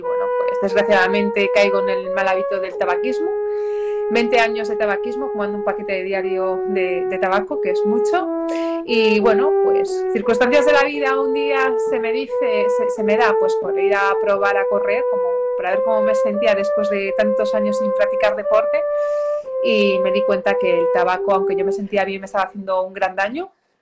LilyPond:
\new Staff \with { instrumentName = "horn" } { \time 4/4 \tempo 4 = 88 b'4 ais'4 b'4 cis''4 | gis'1~ | gis'4 fis'2 gis'4 | e'4 a'8 g'4 fis'8 b'4 |
a'2 b'4 a'4 | g'8 a'8 b'2 c''4 | d''4 c''2 d''4~ | d''8 c''4. b'4 g'4 | }